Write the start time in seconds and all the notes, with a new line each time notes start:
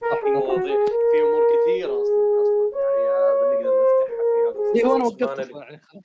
0.01 A#4
0.22 G#4
0.47 F#4
0.68 G#4
0.90 A#4
1.83 G#4
2.72 C#5
3.62 C5
4.08 A#4
4.54 G#4
4.80 A#4